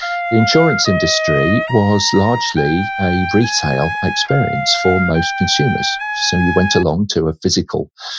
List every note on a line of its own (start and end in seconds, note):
0.00 0.85 F5
0.85 1.67 D#5
1.67 2.53 A#5
2.56 3.41 G5
3.41 4.27 G#5
4.28 5.14 F5
5.14 5.99 G5
5.99 6.83 G#5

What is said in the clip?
the insurance industry was largely a retail experience for most consumers. So you went along to a physical